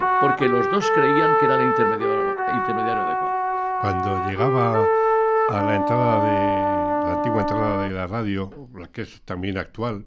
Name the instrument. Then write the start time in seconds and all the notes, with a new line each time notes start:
trombone
0.00 F#4
0.40 G4
0.80 A4
2.00 G4
2.37 F#4
4.35 G4
4.73 A4
5.54 D4